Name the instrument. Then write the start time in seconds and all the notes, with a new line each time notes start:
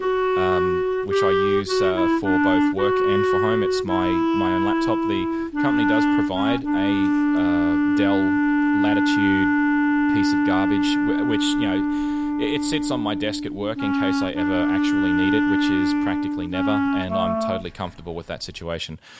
clarinet
0.00 F#4
1.08 G4
1.65 F#4
1.93 E4
2.21 D4
2.74 F#4
3.85 E4
5.52 D4
6.31 C#4
6.62 D4
13.75 C#4
14.33 D4
16.50 C#4
17.06 A3